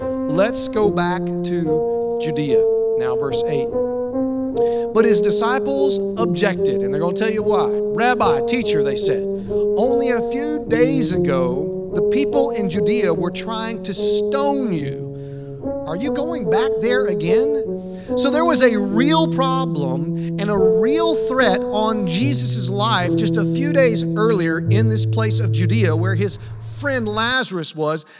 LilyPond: \new Staff \with { instrumentName = "tuba" } { \time 4/4 \tempo 4 = 73 c'4 f4 ais4 a4 | ais8 b8 c'8 ais8 gis4 g8 f8 | g4 gis4 ais8 gis8 g8 gis8 | ais4 dis8 f8 fis8 gis8 ais8 gis8 |
fis4 gis4 cis4 cis'8 b8 | a8 gis8 a8 fis8 b4 e4~ | e4 a4 b4 b,4 | e2 a,2 | }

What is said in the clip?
let's go back to Judea. Now, verse 8. But his disciples objected, and they're going to tell you why. Rabbi, teacher, they said, only a few days ago, the people in Judea were trying to stone you. Are you going back there again? So there was a real problem and a real threat on Jesus' life just a few days earlier in this place of Judea where his friend Lazarus was.